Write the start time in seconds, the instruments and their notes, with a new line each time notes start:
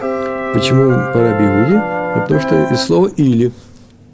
0.00 tuba C4, trombone G4, horn C5, trumpet E5
0.60 tuba C3
0.89 trumpet F5
1.15 tuba F3, trombone A4
1.72 trombone D4, horn B4
2.30 tuba C4, trombone E4, horn C5, trumpet G5